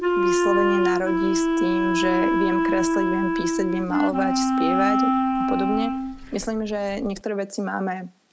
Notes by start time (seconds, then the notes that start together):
0.00 F4
1.02 E4
3.87 D4
4.11 C4